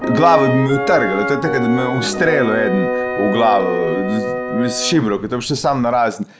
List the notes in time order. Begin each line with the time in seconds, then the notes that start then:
0.00 C4 D#4 G#4 D#5
0.68 C#4 F5
1.42 A#3 F#4 F#5
2.12 B3 D#5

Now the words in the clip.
Glavo bi mi utrgalo, to je tako, da bi me ustrelil eden v glavo, z šibro, kot da bi šel sam na razen.